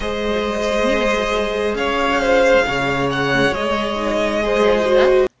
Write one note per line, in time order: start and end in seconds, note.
0.00 1.74 G#3
0.00 3.95 G#4
0.00 1.77 C5
0.00 1.74 D#5
1.74 2.62 C#4
1.74 2.20 C#5
1.74 3.09 F5
2.20 2.64 C5
2.66 3.51 C#3
2.66 4.43 C#5
3.10 3.53 F#5
3.51 5.27 G#3
3.51 5.27 D#5
3.95 4.39 D#4
4.42 4.85 G#4
4.42 5.27 C5
4.85 5.27 F#4